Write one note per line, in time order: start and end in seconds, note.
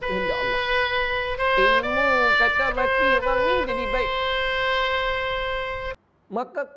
0.01 1.37 B4
1.37 1.82 C5
1.82 2.74 D5
2.76 3.21 C5
3.21 3.67 B4
3.67 5.95 C5